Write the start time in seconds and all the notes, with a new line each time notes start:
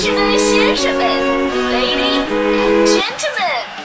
0.00 G#3 D#4 G#4 B4
0.75 A#3 C#4 F#4 C#5
1.49 B3 D#5
1.91 C#4
2.25 G#3 D#4 G#4 B4
2.63 E4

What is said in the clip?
士们、先生们，Ladies and Gentlemen，